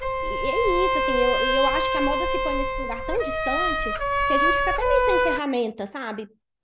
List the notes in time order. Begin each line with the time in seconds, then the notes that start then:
0.00 C5
3.19 D#5
3.99 C#5
4.80 B4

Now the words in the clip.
E é isso, assim, eu, eu acho que a moda se põe nesse lugar tão distante que a gente fica até meio sem ferramenta, sabe?